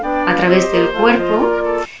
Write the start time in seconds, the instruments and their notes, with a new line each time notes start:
0.00 bassoon B3, clarinet D4, oboe D5, flute G5
0.28 flute F5
0.45 bassoon C4, clarinet G4, oboe C5, flute D#5
0.71 bassoon A#3
0.93 bassoon A3, clarinet F4, flute F5
1.16 bassoon F3, flute D#5
1.38 bassoon A#3, oboe A#4, flute D5
1.64 oboe A4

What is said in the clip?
a través del cuerpo.